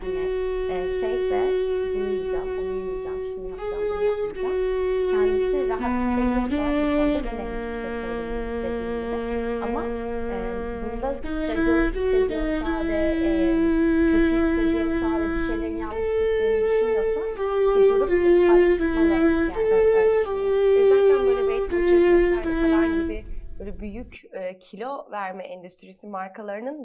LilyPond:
\new Staff \with { instrumentName = "viola" } { \time 4/4 \tempo 4 = 83 fis'1~ | fis'4 gis'4 fis'2 | b4 d'4 ais2~ | ais2.~ ais8 dis'8 |
e'8 fis'8 dis'8 e'2~ e'8~ | e'2 a'2 | g'4 f'4 e'4 a'4 | g'2 f'4 e'4 | }